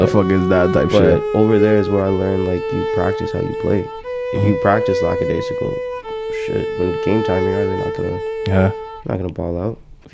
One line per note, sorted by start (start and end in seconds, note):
0.00 1.00 F#4
1.04 2.04 G#4
2.04 4.03 A4
4.03 6.03 B4
6.03 9.03 A4